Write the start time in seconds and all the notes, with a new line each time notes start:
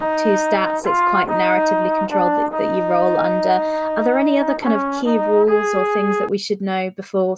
0.00 D#4
0.85 F4
1.28 D#4
2.10 D4
2.51 D#4
4.63 C#4
5.05 D#4
5.47 G#4